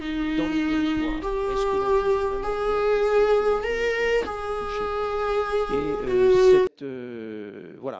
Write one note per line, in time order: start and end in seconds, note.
0.00 1.21 D#4
1.22 2.43 G4
2.43 3.63 G#4
3.63 4.24 A#4
4.25 6.06 G#4
6.07 6.67 F#4